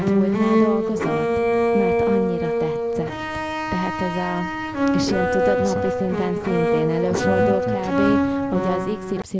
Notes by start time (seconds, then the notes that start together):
0.00 G3
0.33 A3
1.03 A#3
3.08 D#4
4.74 C#4
5.10 B3
6.12 G#3
6.46 A#3
7.18 B3
7.86 C#4
8.52 F#3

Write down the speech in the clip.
pultnál dolgozott, mert annyira tetszett. Tehát ez a és ilyen tudod, Ez napi szinten szintén előfordul kb., hogy az XY